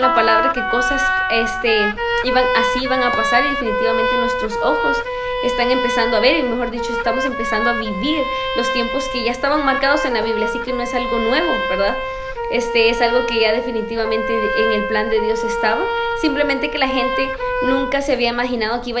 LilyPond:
\new Staff \with { instrumentName = "oboe" } { \time 4/4 \tempo 4 = 107 e'4 fis'2 gis'8 ais'8 | b'4 cis''4. b'4. | ais'4 b'2. | ais'8 c''8 cis''4 c''2~ |
c''4 cis''8 c''8 ais'4 c''4~ | c''2 ais'2~ | ais'4 c''2 ais'4~ | ais'2 c''4 b'4 | }